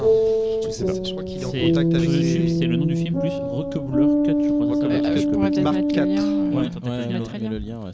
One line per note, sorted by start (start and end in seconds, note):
0.00 0.78 A3
0.80 1.58 F#3
1.59 3.13 E3
3.13 3.91 C#4
3.91 6.64 D4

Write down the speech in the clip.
hein. je Je sais crois pas. Je crois qu'il est en contact avec les. C'est le nom du film plus Recobbler Cut, je crois. Recobbler Euh, Cut. je pourrais peut-être mettre le 4. lien. euh, Ouais, Ouais, ouais, le le lien.